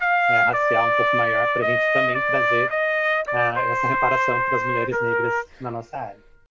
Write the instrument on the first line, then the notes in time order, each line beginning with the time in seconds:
trumpet
0.00 F5
0.52 D5
1.61 D#5
2.14 D5
2.70 D#5
3.27 D5
3.55 C5
4.92 A#4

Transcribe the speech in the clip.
é, racial um pouco maior para a gente também trazer uh, essa reparação para as mulheres negras na nossa área.